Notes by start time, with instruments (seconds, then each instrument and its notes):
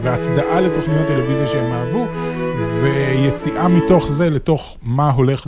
0.00 cello E3, viola E4, violin G#4 B4
0.44 cello D3
0.84 cello C#3, violin A4 C#5
1.26 cello A2, violin D5
1.69 cello E3, violin B4
2.12 viola B3, violin G#4
2.34 violin F#4
2.55 viola E4, violin G#4
2.99 viola D4
3.38 cello A2, viola C#4, violin E4 A4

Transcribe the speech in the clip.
והצדעה לתוכניות טלוויזיה שהם אהבו, ויציאה מתוך זה לתוך מה הולך